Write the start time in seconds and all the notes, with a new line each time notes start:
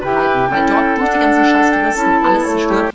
0.00 E4 G4 B4 G5
0.49 C#4 E4 A4
0.98 D4 F#5
1.71 G5
1.95 C#4 E4 A5
2.21 B3
2.44 A3 C#5
2.68 G4